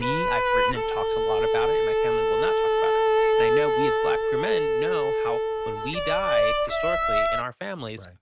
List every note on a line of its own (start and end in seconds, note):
0.00 0.74 B4
0.74 5.93 A4
5.94 6.68 D5
6.69 7.42 E5